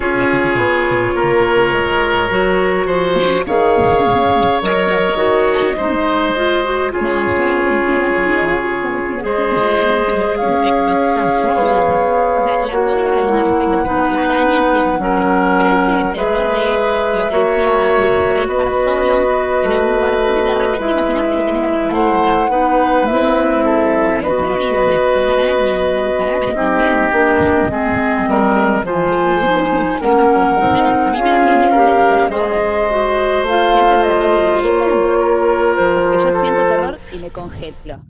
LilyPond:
<<
  \new Staff \with { instrumentName = "flute" } { \time 4/4 \tempo 4 = 52 cis''2. f''4 | dis''2 cis''2 | dis''4 f''2 fis''4~ | fis''2 e''2 |
dis''2 e''4 fis''4 | e''4 dis''2.~ | dis''4 gis''4 fis''4 f''4 | dis''4 f''8 dis''8 cis''4 c''4 | }
  \new Staff \with { instrumentName = "oboe" } { \time 4/4 gis'4 ais'4. c''8 cis''4~ | cis''4 c''4 gis'2 | c''4 cis''2. | b'4 ais'4 b'4 cis''4 |
b'2. c''8 b'8~ | b'8 a'8 b'2 g'4 | gis'8 ais'8 c''4 ais'4 gis'8 ais'8 | c''2~ c''8 ais'4 a'8 | }
  \new Staff \with { instrumentName = "clarinet" } { \time 4/4 f'2 fis'4 gis'4 | ais'8 fis'8 dis'8 f'16 fis'16 f'2 | gis'2. fis'8 e'8 | dis'4 cis'4 gis'4 fis'4~ |
fis'2 e'4. dis'8 | e'4 fis'2 dis'8 d'8 | c'4 f'8 dis'8 cis'8 dis'8 f'8 g'8 | gis'8 fis'8 f'2. | }
  \new Staff \with { instrumentName = "bassoon" } { \time 4/4 cis'8 b8 ais8 gis8 fis8 f8 dis8 cis8 | fis8 dis8 gis4 cis2 | gis4 cis'4 b4 ais4 | b4 fis4 gis4 ais4 |
b4 a4 gis4 a8 b8 | c'4 b2 c'8 ais8 | gis8 g8 f4 ais8 c'8 cis'4 | gis4 a4 ais4 f4 | }
>>